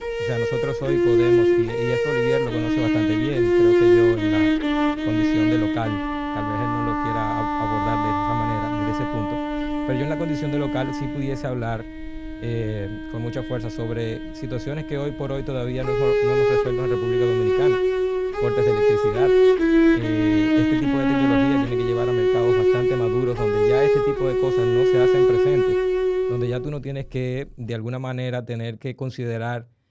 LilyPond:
\new Staff \with { instrumentName = "viola" } { \time 4/4 \tempo 4 = 72 ais'4 f'4 ais'4 dis'4 | f'4 dis'8 d'8 dis'4 d'4~ | d'1~ | d'2 dis'2~ |
dis'2. gis'4 | fis'2 gis'4 fis'8 e'8 | dis'4 cis'4 fis'2 | gis'4 fis'2. | }